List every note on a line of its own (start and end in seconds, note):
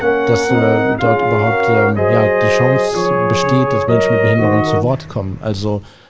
0.00 0.48 A#3
0.00 0.49 C#4
0.00 0.99 A#4
0.00 0.97 F#5
0.48 0.96 C4
0.48 0.99 D#4
0.98 1.96 C#4
0.98 1.45 F4
0.98 1.49 G#4
0.98 1.94 F5
1.45 1.93 F#4
1.45 1.95 A#4
1.95 2.93 F#3
1.95 3.88 G#4
1.95 2.92 C5
1.95 2.92 D#5
2.93 3.42 F3
2.93 4.39 C#5
2.93 3.88 C#5
3.42 3.87 C#3
3.87 4.35 F#3
3.87 4.36 A#4
3.87 4.84 D#5
4.37 4.86 D#3
4.37 4.85 F#4
4.37 4.64 C5
4.64 4.88 A#4